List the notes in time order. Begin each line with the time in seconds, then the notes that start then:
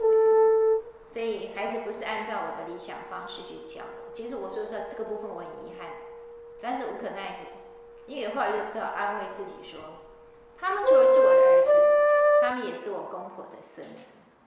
0.00 A4
0.83 A#4
10.83 C5
11.66 D5